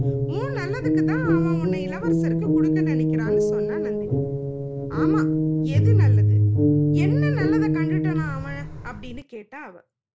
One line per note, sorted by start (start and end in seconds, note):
0.00 0.81 C#3
0.81 1.22 D#3
1.24 1.63 E3
1.63 2.02 F#3
2.02 2.44 E3
2.44 3.25 D#3
3.25 4.07 G#3
4.11 4.92 C#3
4.92 5.73 D#3
5.73 6.55 G#2
6.55 7.37 D3
7.40 8.22 D#3